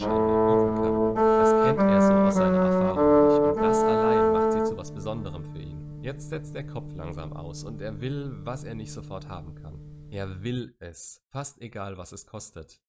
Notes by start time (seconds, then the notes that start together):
0.00 A2
1.14 A3
1.76 G3
2.34 F#3
2.94 D3
3.56 A3
4.70 D3